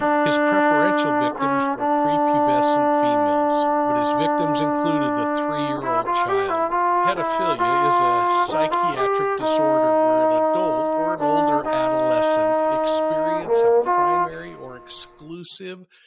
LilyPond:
\new Staff \with { instrumentName = "trombone" } { \time 4/4 \tempo 4 = 134 d'2. cis'4 | d'1~ | d'1~ | d'4 e'8 f'8 g'8 e'8 f'4 |
e'4 f'2 dis'8 f'8 | g'4 dis'2.~ | dis'4 d'4 dis'2~ | dis'2 ais4 f'4 | }